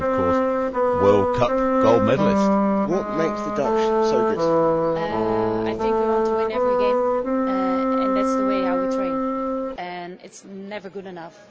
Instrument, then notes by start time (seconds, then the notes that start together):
bassoon
0.00 C4
0.73 B3
1.46 C4
2.16 G3
2.89 G#3
3.62 A3
4.34 E3
5.08 A2
5.78 A3
6.51 B3
7.23 C4